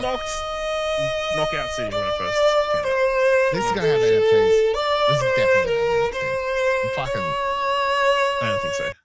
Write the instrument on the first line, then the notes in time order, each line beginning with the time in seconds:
violin
0.00 D#5
1.91 D5
2.83 C5
3.53 A#4
3.80 A4
4.74 D5
5.20 C5
5.65 A#4
6.12 C5
7.05 C#5